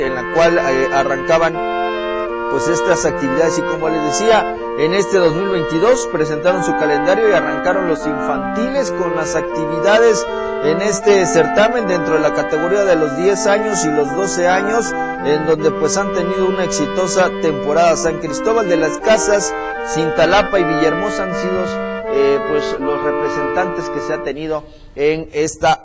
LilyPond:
<<
  \new Staff \with { instrumentName = "flute" } { \time 4/4 \tempo 4 = 79 c''2 f''8 dis''8 d''4 | c''4 f''4 d''2~ | d''8 g''4 dis''4. d''8 c''8~ | c''8 d''4 e''4 f''4 d''8~ |
d''8 e''4. f''8 g''4.~ | g''8 d''2.~ d''8 | c''4 g''2 f''8 e''8~ | e''2 d''2 | }
  \new Staff \with { instrumentName = "oboe" } { \time 4/4 a'2 c''4 ais'4 | a'8 ais'8 c''4 ais'2~ | ais'8 g'2 f'8 g'8 a'8~ | a'8 ais'2 a'4 g'8~ |
g'4. a'4 g'8 f'8 g'8 | a'8 b'2.~ b'8 | c''4 ais'8 c''8 d''2~ | d''4 cis''4 a'2 | }
  \new Staff \with { instrumentName = "clarinet" } { \time 4/4 f'1~ | f'1~ | f'8 d'4 dis'8 d'8 c'4 f'8~ | f'4. g'4 c'4 d'8~ |
d'8 c'2.~ c'8~ | c'8 g'2. f'8 | dis'8 f'8 g'8 a'8 ais'4 a'4 | ais'4 a'8 g'8 f'2 | }
  \new Staff \with { instrumentName = "bassoon" } { \time 4/4 f2 a4 ais4 | f4 a4 ais2~ | ais8 b4 c'4 a8 g8 f8~ | f8 ais4 a8 g8 a4 b8~ |
b8 c'4 a4 e8 d8 e8 | f8 g2.~ g8 | c'8 d'8 dis'4 ais8 c'8 d'4 | g4 a4 d2 | }
>>